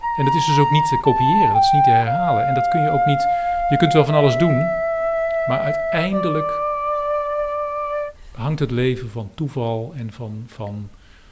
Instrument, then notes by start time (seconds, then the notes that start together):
flute
0.00 A#5
1.03 A5
1.53 G5
2.05 F5
4.06 E5
6.10 D5